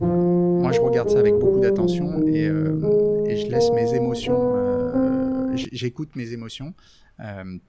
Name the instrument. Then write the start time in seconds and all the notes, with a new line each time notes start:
tuba
0.00 F3
0.70 A#3
1.04 G#3
1.43 G3
1.78 F3
2.12 D#3
2.82 G#3
3.52 A#3
4.26 B3
4.93 C4